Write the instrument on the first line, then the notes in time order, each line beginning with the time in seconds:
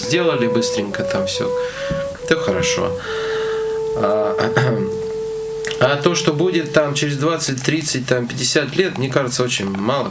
horn
0.00 B4
0.89 C#5
1.32 B4
1.72 C#5
2.18 B4
3.04 A4